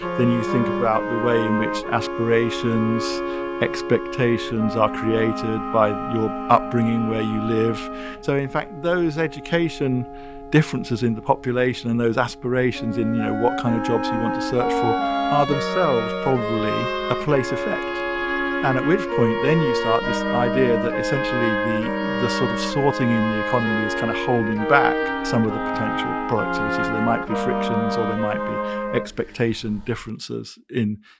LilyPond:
<<
  \new Staff \with { instrumentName = "flute" } { \time 4/4 \tempo 4 = 66 cis''4 c''4 cis''2~ | cis''4 dis''2.~ | dis''4 f''2.~ | f''2~ f''8 fis''8 gis''4 |
fis''8 f''8 dis''2 cis''4~ | cis''2 dis''4 c''4 | cis''4 c''4 ais'2 | gis'2 ais'4 c''4 | }
  \new Staff \with { instrumentName = "oboe" } { \time 4/4 gis'1~ | gis'1~ | gis'1~ | gis'1 |
cis''2 c''4 gis'4~ | gis'4 ais'2 gis'4 | ais'4 gis'2 g'4 | dis'4 f'4 dis'2 | }
  \new Staff \with { instrumentName = "clarinet" } { \time 4/4 f'4 dis'4 f'2~ | f'4 c'2.~ | c'4 cis'2.~ | cis'2. dis'4 |
cis'4 ais'4 gis'8 fis'8 f'4~ | f'2 dis'2~ | dis'2 f'4 dis'8 cis'8 | c'4 cis'4 ais4 gis4 | }
  \new Staff \with { instrumentName = "bassoon" } { \time 4/4 f8 g8 gis4 cis2~ | cis4 gis2.~ | gis4 cis2.~ | cis2 cis'4 c'4 |
ais8 gis8 fis4 gis4 cis4 | cis'4 ais4 g4 gis4 | g4 gis4 cis4 dis4 | gis,4 f4 g4 gis4 | }
>>